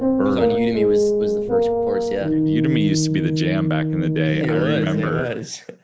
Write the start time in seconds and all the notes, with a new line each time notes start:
0.00 C4
0.38 A#3
0.73 G#3
1.48 A#3
2.21 D#3